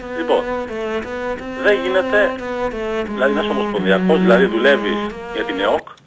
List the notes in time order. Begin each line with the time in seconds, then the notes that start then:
0.00 B3
0.68 A3
1.03 B3
1.39 C4
2.39 B3
2.71 A3
3.07 G#3
3.77 F#3
4.46 G#3
5.10 A#3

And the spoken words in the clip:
Λοιπόν, δεν γίνεται, δηλαδή να είσαι ομοσπονδιακός, δηλαδή δουλεύεις για την ΕΟΚ,